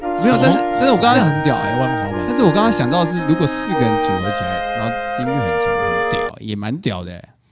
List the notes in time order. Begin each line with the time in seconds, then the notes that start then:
0.00 D4 F4 A#4 F5
1.01 D#4 G5
2.09 D4 F4 G#5
3.14 C4 D#4 D#5
3.68 A#3 G5
4.20 G#3 C5 F5
5.23 A#3 A#4 D5
5.77 G#4